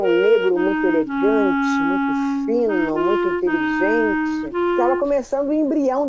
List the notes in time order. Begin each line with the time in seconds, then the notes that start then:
0.00 A#4
0.52 D#4
1.05 C#4
2.65 D#4
2.92 F4
3.43 D#4
4.50 F4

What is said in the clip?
um negro muito elegante, muito fino, muito inteligente estava começando o embrião